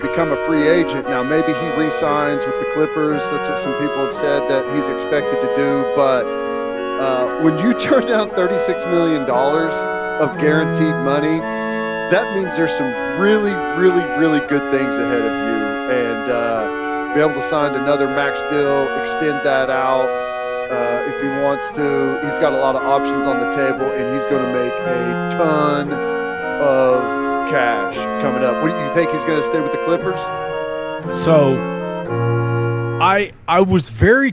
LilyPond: <<
  \new Staff \with { instrumentName = "clarinet" } { \time 4/4 \tempo 4 = 58 ais'4 dis''4 b'4 cis''4 | dis''2 cis''4 dis''4 | e''4 fis''4 gis''4 a''4 | gis''4 fis''4 f''2 |
fis''4 f''4 fis''4 dis''4 | gis''4 fis''4 f''4 dis''4 | f''4 fis''4 f''4 dis''4 | cis''8 c''8 cis''4 c''4 ais'4 | }
  \new Staff \with { instrumentName = "clarinet" } { \time 4/4 fis'4 b'2 ais'8 gis'8 | fis'4 gis'4. fis'4. | b'4 a'4 gis'4 cis''4 | b'4 a'8 b'8 cis''2 |
a'8 b'8 cis''2 b'4~ | b'4 ais'4 gis'8 ais'8 c''4~ | c''4 ais'4 gis'8 ais'8 c''4 | ais'2 a'4 f'4 | }
  \new Staff \with { instrumentName = "trombone" } { \time 4/4 dis'4 fis'4 gis'4 fis'8 e'8 | dis'8 cis'8 b4 cis'2 | b8 cis'8 dis'4 e'2 | d'8 e'8 fis'4 gis'2 |
fis'4 gis'4 fis'2 | gis'4 cis'8 dis'8 f'8 fis'8 gis'4~ | gis'4 cis'8 dis'8 f'4 fis'8 f'8~ | f'4 fis'8 dis'8 c'8 cis'16 dis'16 cis'4 | }
  \new Staff \with { instrumentName = "double bass" } { \time 4/4 dis'8 cis'8 b8 ais8 gis4 fis4 | b8 ais8 gis4 ais4 b8 ais8 | gis4 fis4 e4 a4 | b8 cis'8 d'4 cis'2 |
d'4 cis'8 b8 ais4 b4 | ais8 gis8 ais8 c'8 cis'4 gis8 fis8 | f4 ais8 c'8 cis'4 a4 | ais4 dis4 f4 ais,4 | }
>>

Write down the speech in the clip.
become a free agent. Now, maybe he resigns with the Clippers. That's what some people have said that he's expected to do. But uh, when you turn down $36 million of guaranteed money, that means there's some really, really, really good things ahead of you. And uh, be able to sign another max deal, extend that out uh, if he wants to. He's got a lot of options on the table, and he's going to make a ton of cash coming up. What do you think he's going to stay with the Clippers? So, I I was very